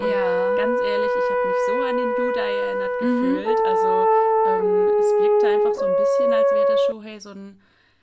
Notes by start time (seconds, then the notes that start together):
0.00 B4
3.45 A4
4.59 G#4
5.77 C#5